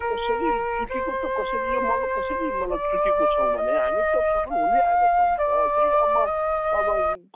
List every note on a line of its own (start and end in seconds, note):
0.00 0.86 A#4
0.89 2.68 C5
2.69 3.56 D5
3.56 4.46 D#5
4.49 5.37 F5
5.37 6.25 D5
6.25 7.15 D#5